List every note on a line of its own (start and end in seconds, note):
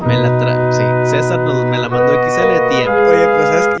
0.00 1.92 B2
0.00 1.88 D#4
0.00 1.91 B4
0.08 1.90 F#4
1.90 2.38 B3
1.90 2.84 F#4
1.90 3.77 B4
1.90 2.84 D#5
2.38 2.83 A#3
2.83 3.77 G#3
2.83 3.78 G#4
2.83 3.78 F5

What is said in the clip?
me la tra... Sí, César nos- me la mandó XL y a ti M. Oye, pues sabes que